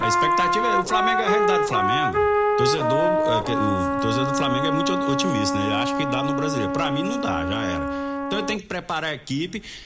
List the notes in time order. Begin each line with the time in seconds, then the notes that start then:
0.00 F4
0.89 F#4
1.26 G#4
1.71 F#4
2.13 G#4
2.79 D#4
3.45 C#4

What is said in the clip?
A expectativa é. O Flamengo é a realidade do Flamengo. Torcedor, é, o torcedor do Flamengo é muito otimista, né? Ele acha que dá no brasileiro. Pra mim não dá, já era. Então ele tem que preparar a equipe